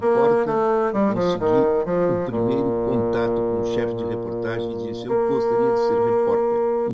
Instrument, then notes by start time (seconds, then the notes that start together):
bassoon
0.01 A#3
0.46 A3
0.92 G3
1.14 F3
1.39 D#3
1.85 F3
2.30 A#2
5.08 A#3